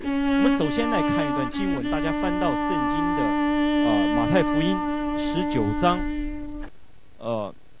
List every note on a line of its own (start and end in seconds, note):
0.03 0.61 C#4
0.61 1.52 D4
1.53 1.83 C#4
1.83 6.67 D4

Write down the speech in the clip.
我们首先来看一段经文，大家翻到圣经的。呃，马太福音十九章，呃，